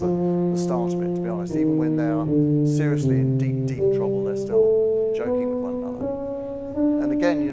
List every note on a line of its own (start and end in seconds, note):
0.00 1.49 F3
1.49 2.24 D#3
2.26 3.01 D3
3.01 3.76 C3
3.77 4.50 G3
4.50 5.24 A3
5.24 5.99 B3
6.00 6.74 C#4
6.74 7.49 D4